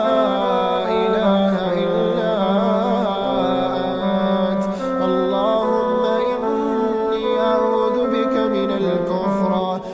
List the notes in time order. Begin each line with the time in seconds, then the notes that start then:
0.03 C4
0.39 B3
0.83 A3
1.20 G3
1.63 F3
2.37 G3
3.21 C3
4.00 G3
4.78 C4
5.60 B3
6.40 A3
7.20 B3
8.00 C4
8.80 F3
9.20 G3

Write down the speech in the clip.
إله إلا أنت بك من الكفر